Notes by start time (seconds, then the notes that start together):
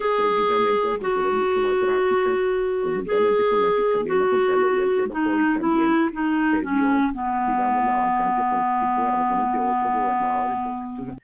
0.00 G#4
1.00 F#4
3.05 G#4
4.05 F#4
5.10 D#4
5.59 E4
6.12 D#4
6.61 C#4
7.13 B3